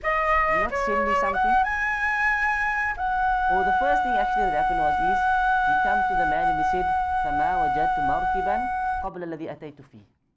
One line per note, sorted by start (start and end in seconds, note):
0.02 0.68 D#5
0.70 1.33 C#5
1.33 1.63 F#5
1.63 2.95 G#5
2.96 9.06 F#5